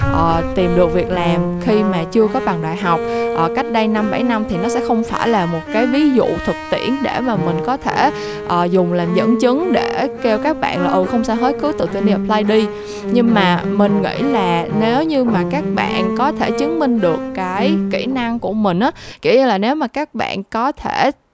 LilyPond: \new Staff \with { instrumentName = "double bass" } { \time 4/4 \tempo 4 = 106 cis'8 c'8 ais4 f4 fis4 | gis4 ais2 c'4 | ais4 dis'4 d'4 dis'4~ | dis'4 dis4 gis2 |
a4 ais4 c'4 cis'8 c'8 | ais8 gis8 g4 gis4 g8 f8 | g8 dis8 ais4 dis4 f8 g8 | a4 ais4 c'4 g4 | }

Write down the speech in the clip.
uh, tìm được việc làm khi mà chưa có bằng đại học. Uh, cách đây 5 7 năm thì nó sẽ không phải là một cái ví dụ thực tiễn để mà mình có thể uh, dùng làm dẫn chứng để kêu các bạn là ừ không sao hết cứ tự tin đi đi apply đi. Nhưng mà mình nghĩ là nếu như mà các bạn có thể chứng minh được cái kỹ năng của mình á, kiểu như là nếu mà các bạn có thể